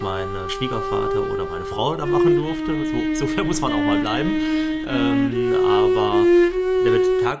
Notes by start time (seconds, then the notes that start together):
0.00 G4
2.02 F4
2.44 D#4
3.66 D4
4.05 D#4
4.89 C#4
5.32 F#4
6.11 F4
6.50 F#4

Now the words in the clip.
mein äh, Schwiegervater oder meine Frau da machen durfte. So, so fair muss man auch mal bleiben. Ähm, aber der Tag